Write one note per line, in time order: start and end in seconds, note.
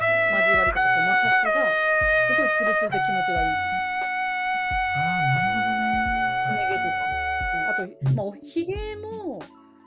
0.00 0.71 E5
0.75 1.45 F#5
1.45 2.88 D#5
2.91 7.85 F#5